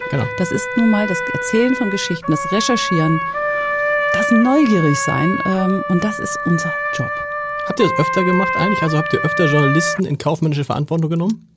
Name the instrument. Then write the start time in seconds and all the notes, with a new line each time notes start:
trumpet
0.00 B4
2.22 C#5
3.33 D5
4.43 C#5
5.57 D5
7.78 C5
8.86 D5